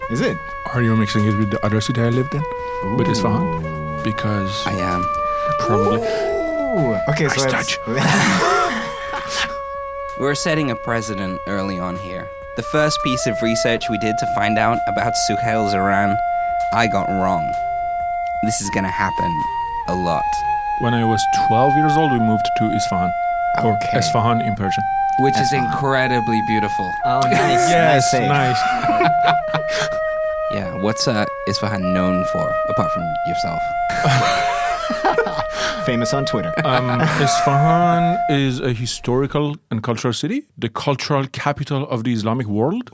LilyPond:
\new Staff \with { instrumentName = "flute" } { \time 4/4 \tempo 4 = 50 cis''2 b'4 cis''4 | d''4 e''4 cis''2~ | cis''2~ cis''8 d''8 e''8 f''8~ | f''2.~ f''8 ais''8~ |
ais''8 gis''4 g''4 f''4.~ | f''8 g''4 gis''4 f''4 fis''8 | f''8 dis''4 cis''4 dis''4 f''8~ | f''4 dis''2 f''4 | }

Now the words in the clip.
Is it? Are you mixing it with the other city I lived in? With Isfahan? Because I am. probably. Ooh. Okay, so Nice it's- we're setting a precedent early on here. The first piece of research we did to find out about Suhail's Iran, I got wrong. This is gonna happen a lot. When I was 12 years old, we moved to Isfahan. Or Okay. Isfahan in Persian. Which is incredibly beautiful. oh, nice. nice. nice. Yeah, what's uh, Isfahan known for, apart from yourself? Famous on Twitter. Um, Isfahan is a historical and cultural city, the cultural capital of the Islamic world.